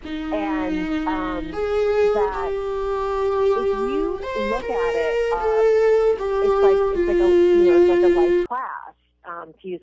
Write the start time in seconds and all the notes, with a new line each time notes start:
0.05 D#4
1.52 G#4
2.33 G4
4.22 C5
4.62 A#4
5.40 A4
6.18 G4
6.94 F4